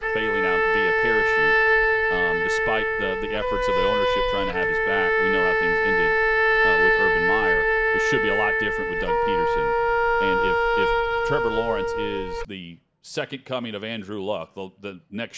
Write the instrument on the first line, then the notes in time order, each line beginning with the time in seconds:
oboe
0.01 A4
3.40 B4
4.53 A4
9.06 A#4